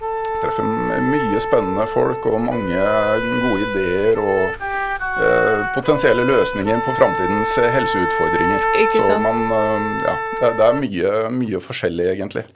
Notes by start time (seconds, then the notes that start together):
0.00 A4
2.50 B4
4.14 A4
4.59 G4
4.99 F#4
5.83 B4
6.65 A4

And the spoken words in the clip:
Treffer mye spennende folk og mange gode ideer og uh, potensielle løsninger på framtidens helseutfordringer. Så man, ja, det, er mye, mye, forskjellig, egentlig.